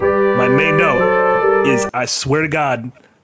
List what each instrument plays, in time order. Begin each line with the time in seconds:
0.00 tuba G3, trombone G4, horn B4, trumpet D5
0.93 tuba F#3, horn C5
0.99 trombone A4
1.40 tuba G3, horn A#4
1.66 trombone G4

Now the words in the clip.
My main note is I swear to God,